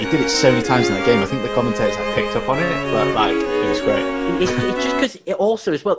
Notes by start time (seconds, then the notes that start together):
0.00 A#3 C#4 A#4 F#5
0.32 C4 D#4
0.62 C#4 F4 G#4 F5
0.96 G4 A#4
1.26 G#3 G#4 C5 D#5
2.53 C#3 C#5 E5
2.84 F#4 D#5
3.16 C#4 E4 G#4 C#5
3.45 B3 D#4
3.79 A#3 C#4 F#4
4.42 B3 D#5
4.74 C#4 E5